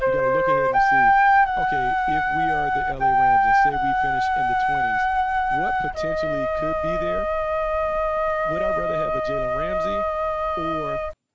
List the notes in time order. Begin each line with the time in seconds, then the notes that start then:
0.00 C5
0.73 G5
1.45 F#5
2.99 G5
3.70 F#5
5.93 D#5